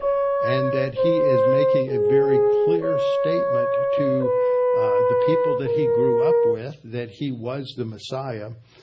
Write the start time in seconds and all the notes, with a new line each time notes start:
0.00 C#5
0.95 C5
1.87 G#4
2.80 C#5
4.20 B4
5.64 A#4